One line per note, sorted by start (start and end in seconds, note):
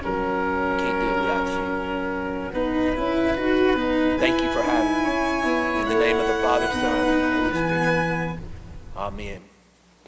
0.00 2.53 F#3
0.00 2.50 C#4
0.00 2.52 A#4
0.00 4.17 F#5
2.52 2.94 B3
2.52 2.95 D#4
2.52 5.02 B4
2.95 3.36 C#4
2.95 3.36 E4
3.36 3.75 D#4
3.36 3.76 F#4
3.75 4.17 B3
3.75 4.18 D#4
4.17 4.61 E4
4.17 6.70 E4
4.17 5.84 G#5
4.63 5.04 D#4
5.03 5.44 C#4
5.03 6.68 C#5
5.44 5.85 B3
5.86 6.72 A3
5.86 7.52 F#5
6.68 7.50 B3
6.68 7.52 D#4
6.68 8.35 B4
7.50 8.33 E3
7.50 8.35 B3
7.50 8.37 G#5